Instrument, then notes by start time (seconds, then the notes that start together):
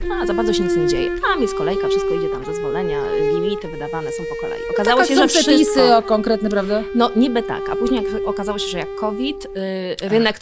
viola
0.02 F4
1.21 G4
2.42 G#4
3.63 A#4
5.41 G#4
6.01 G4